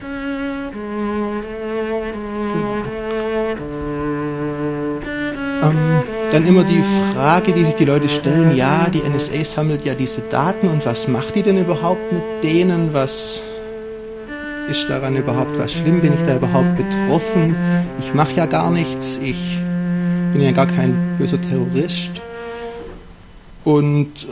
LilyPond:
\new Staff \with { instrumentName = "cello" } { \time 4/4 \tempo 4 = 84 cis'4 gis4 a4 gis4 | a4 d2 d'8 cis'8 | b8 a8 g4 a4 d8 e8 | fis8 d8 a2.~ |
a1 | d'4 d4 e4 f8 g8 | a8 f8 c2 f4~ | f2. ais4 | }